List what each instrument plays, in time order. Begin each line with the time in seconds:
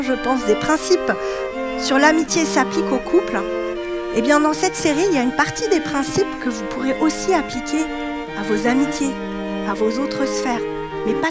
0.00 cello B3, viola D4, violin D5 G5
0.40 violin F5
0.75 cello C4, viola G4, violin C5 D#5
1.14 cello A#3
1.49 cello A3, viola C4, violin F5
2.27 cello G3, viola G4, violin A#4 D#5
3.02 cello A3, viola F4, violin C5
3.75 cello A#3, violin A#4 D5
4.51 cello D#3, viola D#4, violin G5
5.28 cello D#4
5.63 cello D4
6.03 cello C4, violin C5
6.40 cello A#3
6.77 cello G#3, violin F5
7.51 cello A#3, viola D4, violin A#4
8.26 cello D#3, viola D#4, violin G5
8.62 viola D4, violin F5
9.00 cello G3, viola D#4, violin D#5
9.76 cello G#3, violin C5
10.15 violin G#4
10.50 cello D#3, violin A#4
10.90 violin G4
11.07 viola C#4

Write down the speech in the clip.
je pense, des principes sur l'amitié s'appliquent au couple, eh bien, dans cette série, il y a une partie des principes que vous pourrez aussi appliquer à vos amitiés, à vos autres sphères, mais pas